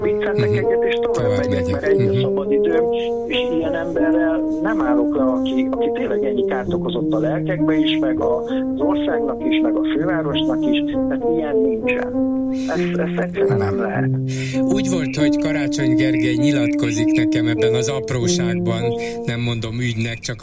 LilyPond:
\new Staff \with { instrumentName = "tuba" } { \time 4/4 \tempo 4 = 99 gis4 ais4 b4 g4 | gis8 ais4 b8 cis'8 dis'4. | d'8 c'4 ais8 gis8 g8 f8 dis8~ | dis8 dis'4 ais8 c'8 d'8 ais8 dis'8~ |
dis'8 dis8 dis'8 d'8 c'8 ais8 a8 b8 | c'4 f4 g4 c4 | c'4 d'4 dis'4 d'4 | dis'4 a4 f4 ais4 | }